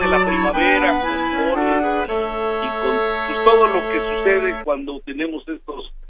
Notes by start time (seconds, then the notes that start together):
0.00 F#3 F#4 D5 A5
0.25 E4 C#5
0.51 B3 D4 B4 G5
0.78 F#5
1.01 E4 G#5
1.31 C#4
1.53 D4 F#4 A4 F#5
1.80 G#4 B4
2.06 A3 A4 C#5 E5